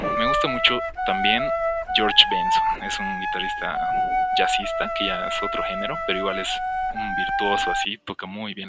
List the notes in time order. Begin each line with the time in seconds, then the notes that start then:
0.01 D5
0.45 E5
0.95 F#5
1.38 E5
1.86 F#5
2.08 G#5
2.30 A5
2.79 G#5
3.71 F#5
4.62 E5
6.46 F#5
6.94 G5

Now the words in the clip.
me gusta mucho también George Benson. Es un guitarrista jazzista, que ya es otro género, pero igual es un virtuoso así, toca muy bien